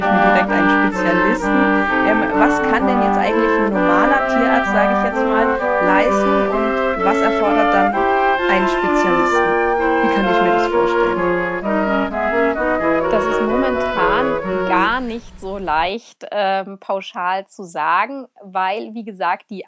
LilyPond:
<<
  \new Staff \with { instrumentName = "flute" } { \time 4/4 \tempo 4 = 129 g'4 ais'4 c''4 ais'4 | a'2 g'4 c''4 | d''4 e''4 d''4 c''4 | d''2 e''2 |
f''4 g''4 a''2 | g''2 f''4 cis''4~ | cis''4 dis''4 e''4 dis''4 | cis''4 dis''8 e''8 cis''2 | }
  \new Staff \with { instrumentName = "oboe" } { \time 4/4 d'4 g'4 a'4 g'4~ | g'4 fis'4 d'4 a'4 | g'2.~ g'8 fis'8 | g'4 b'4 c''4 e''4 |
d''4 c''2 d''4~ | d''4 c''2 ais'4 | gis'4 ais'4 gis'4 fis'8 gis'8 | ais'4 b'2 ais'4 | }
  \new Staff \with { instrumentName = "clarinet" } { \time 4/4 ais4 d'4 dis'4 d'4 | dis'4 d'8 c'8 b4 e'4 | d'4 c'4 b4 c'4 | b8 d'8 g'2 a'4~ |
a'4 g'4 f'2~ | f'4 e'4 f'2~ | f'4 dis'8 cis'8 b8 cis'8 dis'8 e'8 | fis'2 gis'4 fis'8 e'8 | }
  \new Staff \with { instrumentName = "bassoon" } { \time 4/4 g2 fis4 g4 | c4 d4 g4 a4 | b4 c'4 g4 a4 | b4 g4 c'4 cis'4 |
d'4 e'4 f'8 e'8 d'8 c'8 | ais2 a4 ais4 | f4 g4 gis8 ais8 b8 e8~ | e8 dis8 cis8 b,8 e4 fis4 | }
>>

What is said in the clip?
ich mir direkt einen Spezialisten? Ähm, was kann denn jetzt eigentlich ein normaler Tierarzt, sage ich jetzt mal, leisten und was erfordert dann einen Spezialisten? Wie kann ich mir das vorstellen? Das ist momentan gar nicht so leicht ähm, pauschal zu sagen, weil, wie gesagt, die